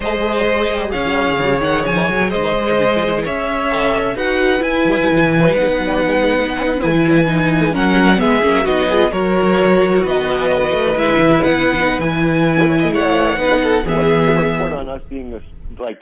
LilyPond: <<
  \new Staff \with { instrumentName = "violin" } { \time 4/4 \tempo 4 = 130 dis''2 f''4. fis''8 | gis''4 dis''2 e''4~ | e''4 fis''4 gis''2 | fis''2~ fis''8. gis''4~ gis''16~ |
gis''8. fis''4 e''4 dis''4 cis''16~ | cis''4.~ cis''16 dis''2 e''16~ | e''8. fis''4~ fis''16 gis''2 | fis''2 e''2 | }
  \new Staff \with { instrumentName = "violin" } { \time 4/4 c''2 cis''2~ | cis''4 c''2 cis''4~ | cis''4 b'2.~ | b'1~ |
b'8. ais'4 gis'4 fis'8 gis'8 ais'16~ | ais'4.~ ais'16 b'2~ b'16~ | b'2.~ b'8 cis''16 dis''16 | cis''4 b'8 a'8 gis'2 | }
  \new Staff \with { instrumentName = "viola" } { \time 4/4 gis'1~ | gis'1 | a'4 fis'4 e'2 | dis'2~ dis'8. e'4 dis'16~ |
dis'8. cis'4 b8 cis'8 dis'8 f'8 fis'16~ | fis'2.~ fis'8. e'16~ | e'4. dis'8 e'2~ | e'4 dis'4 b2 | }
  \new Staff \with { instrumentName = "cello" } { \time 4/4 gis2 cis'4 cis8 dis8 | f8 fis8 gis2 cis'4~ | cis'4 dis'4 e'4 e4 | b2~ b8. e4~ e16~ |
e8. fis4 gis8 ais8 b4 fis16~ | fis4.~ fis16 b4. a8 gis16~ | gis16 e8 b4~ b16 e2 | a4 b4 e2 | }
>>